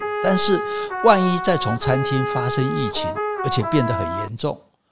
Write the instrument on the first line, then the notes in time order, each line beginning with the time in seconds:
trombone
0.00 G#4
0.90 F#4
1.80 G#4
2.95 D#4
3.15 G#4
3.37 F#4
3.62 E4